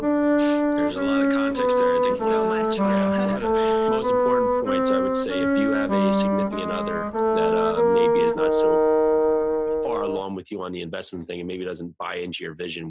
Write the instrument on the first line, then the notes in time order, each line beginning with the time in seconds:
bassoon
0.00 D4
0.94 C#4
1.54 B3
2.18 A3
2.76 G3
3.41 A3
4.01 B3
4.64 C4
5.28 C#4
5.88 G3
6.50 G#3
7.12 A3
7.75 A#3
8.35 D#3